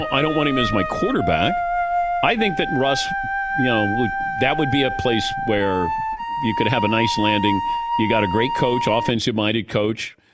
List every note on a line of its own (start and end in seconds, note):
0.00 1.16 D#5
1.16 2.34 F5
2.36 5.59 G5
5.59 6.17 A5
6.17 9.10 A#5